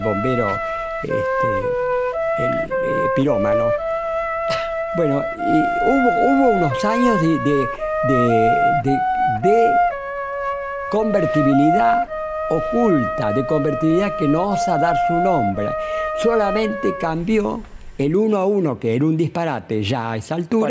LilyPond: \new Staff \with { instrumentName = "flute" } { \time 4/4 \tempo 4 = 112 e''2 c''4 b'4 | e''4 c''4 d''4 e''4~ | e''2 f''2~ | f''8 c''4 cis''4 dis''4 f''8~ |
f''8 fis''4 f''4 cis''4.~ | cis''8 dis''4 f''4 dis''4.~ | dis''2. f''4~ | f''4 dis''2 cis''4 | }